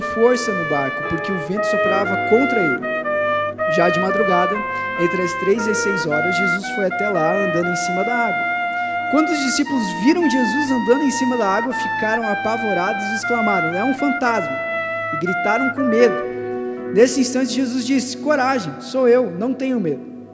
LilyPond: \new Staff \with { instrumentName = "trumpet" } { \time 4/4 \tempo 4 = 118 d''2. dis''4 | f''4. dis''8 d''4 dis''4 | d''4 c''2 ais'4 | f''4 fis''8 f''8 dis''4 f''4~ |
f''2. ais''4 | a''4 ais''2 a''4 | g''2 f''4 g''8 f''8 | e''2 f''4 d''4 | }